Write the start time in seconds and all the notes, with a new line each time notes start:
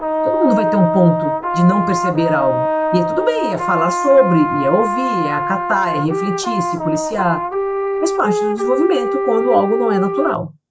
0.00 D#4
1.42 F4
2.14 D#4
3.58 F4
6.09 G4
6.43 F4
6.78 D#4
7.16 F4
7.51 G4
8.22 G#4
8.57 G4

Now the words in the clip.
Todo mundo vai ter um ponto de não perceber algo. E é tudo bem, é falar sobre, e é ouvir, é acatar, é refletir, se policiar. Faz parte do desenvolvimento quando algo não é natural.